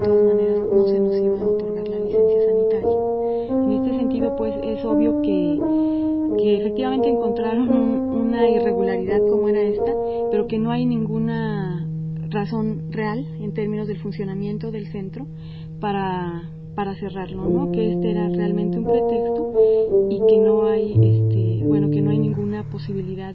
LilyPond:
\new Staff \with { instrumentName = "tuba" } { \time 4/4 \tempo 4 = 86 gis4 g4 gis4 a4 | ais4 c'4 cis'4 d'4 | dis'4 gis4 ais4 c'4 | ais4 gis4 ais4 dis4~ |
dis1~ | dis1~ | dis4 f2 ais4 | a8 g8 a4 a,4 d4 | }